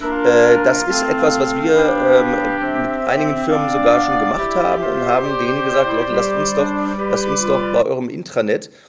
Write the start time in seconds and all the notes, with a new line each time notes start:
0.00 A#3 D4 F4 A#4
0.86 A3 C4 F5
1.72 B3 D4 G4
2.60 C4 E5
3.04 C4
3.47 D4 D5 F5
3.91 B3
4.35 E4 G4 E5
4.80 F4 C5
5.22 G4 D5
5.84 E4
6.09 G3 G4
6.54 D4
6.95 G4 B4
7.39 F4